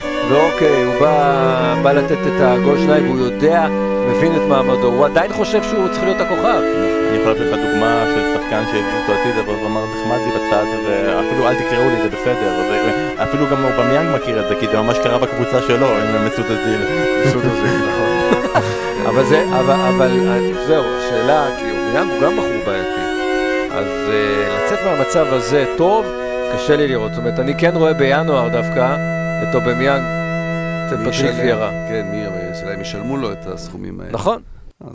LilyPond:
<<
  \new Staff \with { instrumentName = "violin" } { \time 4/4 \tempo 4 = 57 d''4 cis''2 b'4~ | b'4 e''2 fis''4 | gis''4 a''4. gis''4 fis''8~ | fis''8 e''4 dis''4 e''4 fis''8~ |
fis''8 gis''4 ais''2 gis''8~ | gis''4. fis''4 e''4.~ | e''8 dis''4 e''2~ e''8~ | e''1 | }
  \new Staff \with { instrumentName = "violin" } { \time 4/4 cis''8 b'4 ais'16 gis'16 ais'4 b'4~ | b'2 a'2 | b'4 cis''4. b'4 c''8~ | c''8 cis''4 dis''4 cis''4. |
c''8 cis''4. b'8 cis''8 ais'8 dis''8~ | dis''8 cis''4. c''8 cis''4.~ | cis''8 b'2.~ b'8~ | b'1 | }
  \new Staff \with { instrumentName = "viola" } { \time 4/4 d'8 fis'8 g'8 cis'8 fis'8 e'8 d'4~ | d'4 b4 e'4 d'4~ | d'4 e'2~ e'8 fis'8~ | fis'8 gis'2. fis'8~ |
fis'8 f'4 fis'2~ fis'8~ | fis'8 f'4 fis'4 gis'4 fis'8~ | fis'4. gis'2~ gis'8~ | gis'1 | }
  \new Staff \with { instrumentName = "cello" } { \time 4/4 b4 e4 fis4 g4~ | g4 gis4 cis'4 d'4 | b4 a2 e'8 dis'8~ | dis'8 cis'4 c'4 cis'4 dis'8~ |
dis'8 cis'8 b8 ais8 gis8 fis4 b8~ | b8 cis'4 dis'4 cis'8. b16 ais8~ | ais8 b4 e2~ e8~ | e1 | }
>>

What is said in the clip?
ואוקיי, הוא בא, בא לתת את הגול שניים, והוא יודע, מבין את מעמדו. הוא עדיין חושב שהוא צריך להיות הכוכב. נכון. אני יכול להביא לך דוגמה של שחקן שהזיז אותו הצידה והוא אמר נחמד לי בצד ואפילו אל תקראו לי זה בסדר ואפילו גם אובמיאנג מכיר את זה כי זה ממש קרה בקבוצה שלו עם מסות הזיל. מסות עוזי, נכון. אבל זה, אבל, אבל אה, זהו, השאלה, כי אובמיאנג הוא גם בחור בעייתי. אז אה, לצאת מהמצב הזה טוב, קשה לי לראות. זאת אומרת, אני כן רואה בינואר דווקא את אובמיאנג אצל פטריק? ויירה. כן, מי, אבל השאלה אם ישלמו לו את הסכומים האלה. נכון. אה,